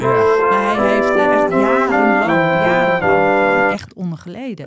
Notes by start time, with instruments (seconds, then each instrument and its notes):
0.00 tuba A3, trombone E4, horn A4, trumpet C5
0.41 trombone F4
0.73 tuba B3, trombone E4, horn G4, trumpet D5
1.17 trombone D4
1.50 trombone C4, tuba C4, trumpet E5
1.90 trombone D4, trumpet F5
2.23 tuba E3, trombone E4, horn C5, trumpet G5
2.64 tuba F3
3.00 tuba G3, trombone D4, horn B4, trumpet F5